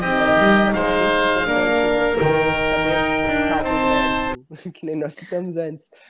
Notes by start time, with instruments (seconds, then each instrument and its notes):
0.00 double bass C4, horn D#4, oboe G4 D#5
0.37 double bass G3
0.72 double bass G#3, oboe C5 F5
1.45 double bass A#3, horn D4, oboe A#4
2.19 double bass D#3, horn D#4, oboe G5
2.88 double bass D#4
3.27 double bass D4
3.61 double bass C4, oboe C5 A5